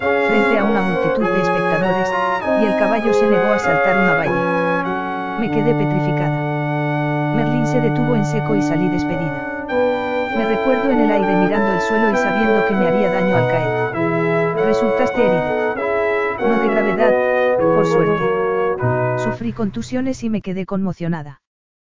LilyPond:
<<
  \new Staff \with { instrumentName = "trumpet" } { \time 4/4 \tempo 4 = 99 f''4 fis''4 gis''4 ais''4 | gis''4. fis''8 f''4 gis''4 | fis''1~ | fis''1 |
g''2 fis''8 g''8 a''4 | g''4 fis''2 e''4 | fis''2 e''4 fis''8 e''8 | dis''4 cis''2 b'4 | }
  \new Staff \with { instrumentName = "horn" } { \time 4/4 gis'4 ais'8 c''8 cis''2 | dis''4 c''4 cis''4 b'4 | a'1~ | a'1 |
b'4 a'2. | b'8 cis''8 b'4. a'8 gis'4 | cis''4 b'8 a'8 gis'4 fis'4~ | fis'4 gis'4 fis'2 | }
  \new Staff \with { instrumentName = "trombone" } { \time 4/4 cis'2 gis'4 fis'8 f'8 | dis'4 gis'2 cis'4~ | cis'4 d'2.~ | d'1~ |
d'4 e'4 d'4 e'4~ | e'2 dis'4 e'4~ | e'4 dis'4 e'4 cis'4 | b4. ais16 gis16 ais4 dis'4 | }
  \new Staff \with { instrumentName = "tuba" } { \time 4/4 cis'8 c'8 ais4 f4 fis4 | c'4 gis4 cis'4 f4 | fis4 d2.~ | d2 d'4 cis'4 |
b4 cis'4 d'4 cis'4 | b8 a8 b4 b,4 e4 | a4 b4 cis'4 ais4 | b4 e4 fis4 b,4 | }
>>